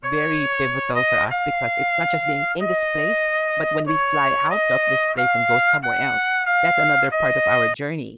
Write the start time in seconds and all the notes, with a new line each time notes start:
0.02 C#5
0.94 D#5
1.30 F5
2.60 D#5
3.86 C#5
4.50 D#5
5.16 F5
5.82 F#5
6.45 F5
7.11 D#5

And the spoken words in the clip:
very pivotal for us because it's not just being in this place but when we fly out of this place and go somewhere else that's another part of our journey.